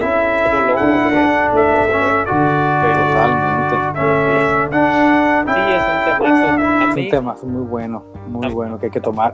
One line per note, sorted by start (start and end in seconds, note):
0.00 0.79 C#4
0.00 1.13 E4
0.00 6.95 A4
0.00 0.75 E5
0.76 1.51 D4
0.76 1.51 F#5
1.13 1.88 D4
1.51 2.26 A3
1.51 2.25 E5
1.91 2.27 C#4
2.25 3.99 D3
2.25 3.96 F#4
2.25 3.94 D5
3.94 4.71 A3
3.94 4.71 C#4
3.94 4.69 E5
4.71 5.46 D4
4.71 5.45 D4
4.71 5.46 F#5
5.45 6.22 C#4
5.45 6.20 E4
5.45 6.21 G5
6.22 6.96 D4
6.22 6.59 D4
6.22 6.57 F#5
6.57 6.96 E4
6.57 6.95 E5